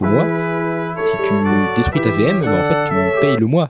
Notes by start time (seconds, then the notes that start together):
0.00 E3 E4 G#4 B4
0.94 A3 A4 C#5
1.18 G3
1.43 F#3 F#4 D5
1.91 E3 G4 B4 E5
2.20 C#5
2.41 D3 A4 D5 F#5
2.90 A3 C#5 E5
3.14 G4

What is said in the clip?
au mois, si tu détruis ta VM, ben en fait tu payes le mois.